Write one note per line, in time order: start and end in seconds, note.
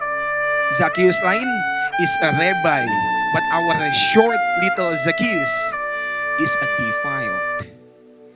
0.00 0.93 D5
0.93 1.40 E5
1.42 1.89 F#5
1.91 2.87 G5
2.87 3.80 A5
3.80 4.27 G5
4.28 4.76 F5
4.76 5.71 E5
5.71 7.62 D5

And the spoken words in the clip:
Zacchaeus lain is a rabbi, but our short little Zacchaeus is a defiled.